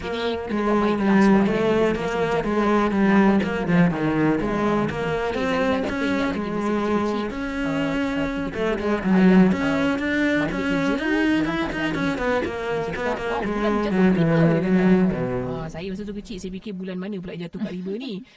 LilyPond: \new Staff \with { instrumentName = "cello" } { \time 4/4 \tempo 4 = 123 ais4 gis4 g4 a4 | ais4 gis4 g4 ais8 f8 | dis4 gis4 ais4 c'4 | cis'4 gis2 cis'4~ |
cis'4. a8 gis8 fis4 cis'8~ | cis'8 d'4 cis'4 dis'4 e'8 | dis'8 cis'8 b8 ais4 b8 ais8 gis8~ | gis8 fis8 e4 fis4 b,4 | }